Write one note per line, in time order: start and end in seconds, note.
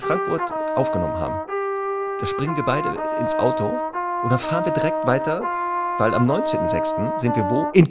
0.02 0.38 G4
0.38 0.50 F4
0.50 1.48 D#4
1.48 2.46 G4
2.46 2.95 F4
2.96 3.93 D#4
3.93 4.41 F4
4.41 5.40 D#4
5.42 6.27 F4
6.27 7.25 D#4
7.25 7.74 D4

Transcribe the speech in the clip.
Frankfurt aufgenommen haben, da springen wir beide ins Auto und dann fahren wir direkt weiter, weil am 19.06. sind wir wo? In